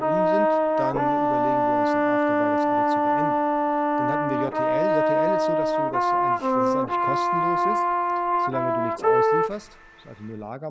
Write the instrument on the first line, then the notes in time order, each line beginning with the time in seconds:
trombone
0.00 D#4
0.96 D4
4.51 D#4
5.93 F4
6.40 C4
6.88 F4
8.52 E4
9.02 A4